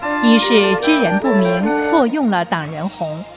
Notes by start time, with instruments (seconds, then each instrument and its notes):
0.01 tuba D4, trombone F4, horn D5, trumpet A5
0.41 tuba G3, trumpet A#5
0.61 tuba A3, trumpet A5
0.78 tuba A#3, trombone E4, trumpet G5
1.04 trombone D4
1.20 tuba A3, trombone E4, horn C#5, trumpet A5
1.44 trumpet G5
1.59 tuba D4, trombone D4, horn A4, trumpet F#5